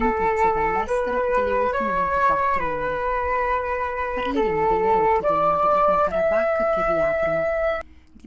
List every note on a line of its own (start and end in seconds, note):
0.00 0.86 A4
0.87 1.72 B4
1.72 2.59 C#5
2.59 4.33 B4
4.35 5.22 A4
5.22 6.09 D5
6.10 7.81 E5